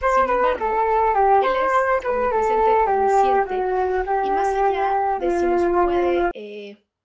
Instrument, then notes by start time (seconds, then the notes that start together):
flute
0.01 C5
0.26 B4
0.59 A4
1.14 G4
1.43 C5
2.03 B4
2.31 A4
2.86 G4
3.45 F#4
4.06 G4
5.19 F4